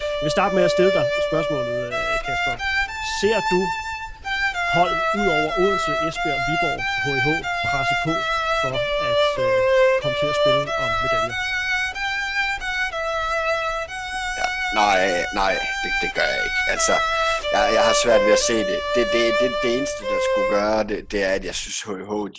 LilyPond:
\new Staff \with { instrumentName = "violin" } { \time 4/4 \tempo 4 = 93 d''2. e''8 f''8 | g''8 a''2 g''8 f''8 e''8 | f''8 e''4 f''4 g''4 f''8~ | f''8 e''4 d''4 c''4 d''8~ |
d''8 e''4 fis''4 g''4 fis''8 | e''4. fis''2~ fis''8 | g''4 fis''4 e''4 d''4 | c''8 d''2~ d''8 c''4 | }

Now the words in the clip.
jeg vil starte med at stille dig spørgsmålet, øh, Kasper. Ser du hold ud over Odense, Esbjerg, Viborg, HIH presse på for at øh, komme til at spille om medaljer? Nej, nej, det, det gør jeg ikke. Altså, jeg, jeg har svært ved at se det. Det, det, det, det eneste, der skulle gøre det, det er, at jeg synes, HH,